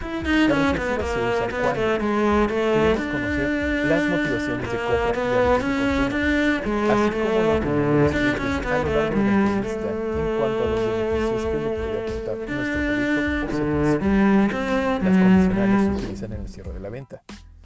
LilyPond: \new Staff \with { instrumentName = "cello" } { \time 4/4 \tempo 4 = 120 e'8 dis'8 cis'8 b8 ais4 b8 a8 | gis4 a4 d'2~ | d'4~ d'16 ais4 b4 cis'8.~ | cis'16 d'4 gis4 a4 d8.~ |
d16 d'8 cis'8 b8 a8 g4 a8.~ | a1~ | a4 d'2 d4 | g4 c'4 fis4 g4 | }